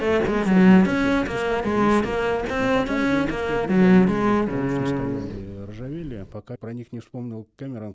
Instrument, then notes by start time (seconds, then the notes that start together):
cello
0.00 A3
0.27 G#3
0.45 F#3
0.85 C#4
1.26 A#3
1.63 G#3
2.03 A#3
2.49 C4
2.87 C#4
3.29 A#3
3.68 F#3
4.08 G#3
4.47 C#3